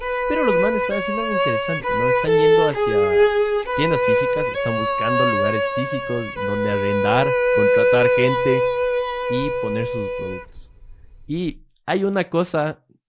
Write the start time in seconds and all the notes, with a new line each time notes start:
0.00 B4
0.90 C#5
1.83 B4
2.26 A4
2.74 G#4
3.65 B4
4.53 C#5
6.35 B4